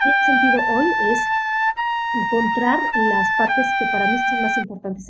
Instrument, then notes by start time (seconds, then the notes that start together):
trumpet
0.00 G5
0.57 A5
1.76 A#5
2.92 A5
3.48 G5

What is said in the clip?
mí el sentido hoy es encontrar las partes que para mí son más importantes